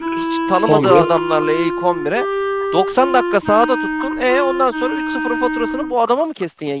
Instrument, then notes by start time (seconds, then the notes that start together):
clarinet
0.00 E4
0.84 F4
2.13 G4
2.96 F4
3.42 D#4
4.25 F4
4.68 D#4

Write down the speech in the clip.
hiç tanımadığı 11. adamlarla ilk 11'e. 90 dakika sahada tuttun. E ondan sonra 3-0'ın faturasını bu adama mı kestin yani?